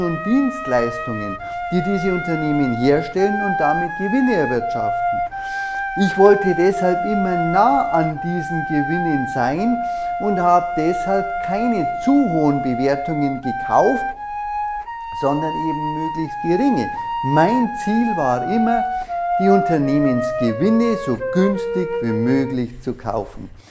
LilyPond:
\new Staff \with { instrumentName = "flute" } { \time 4/4 \tempo 4 = 85 dis''2 f''2~ | f''8 g''4 gis''4 f''4 g''8~ | g''4. f''2 g''8~ | g''4. f''2~ f''8~ |
f''2. g''4 | gis''4 ais''2 gis''4 | ais''4 gis''4 fis''4 f''4 | dis''4 cis''4 c''8 ais'4. | }